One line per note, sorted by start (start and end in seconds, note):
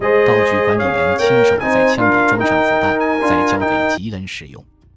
0.00 0.79 G#3
0.00 1.20 G#4
0.00 0.76 C5
0.00 0.79 D#5
0.76 1.56 C#5
0.76 1.19 F5
0.84 1.18 C#4
1.18 1.58 A#3
1.18 1.60 A#4
1.18 1.59 G5
1.59 1.96 C4
1.59 1.97 D#4
1.59 1.99 C5
1.59 1.99 G#5
1.96 2.36 D4
1.96 2.37 F4
1.96 3.98 A#4
1.96 2.39 F5
2.38 3.18 D#4
2.38 3.20 D#4
2.38 2.99 G5
2.99 3.59 G#5
3.21 3.61 D4
3.21 3.59 F4
3.59 3.98 D#4
3.59 3.98 G5